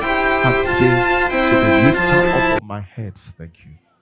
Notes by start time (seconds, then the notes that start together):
0.00 E4 G4 C5 G5
0.64 F4 A5
1.29 C4 E4 G5
1.93 F3 F4 A5
2.26 E4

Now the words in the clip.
and say to the lifter up of my head, Thank you.